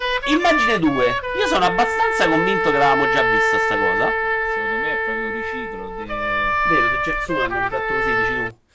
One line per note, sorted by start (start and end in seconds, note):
0.00 0.20 B4
0.21 0.39 C#5
0.39 0.79 D5
0.84 1.22 C#5
1.22 1.60 B4
1.60 6.06 A4
6.08 7.28 D5
7.28 7.48 C5
7.49 7.70 G4
7.70 8.51 A4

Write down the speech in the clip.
Immagine 2. Io sono abbastanza convinto che l'avevamo già vista sta cosa. Secondo me è proprio un riciclo. De... Vero, The 1 hanno rifatto così, dici tu?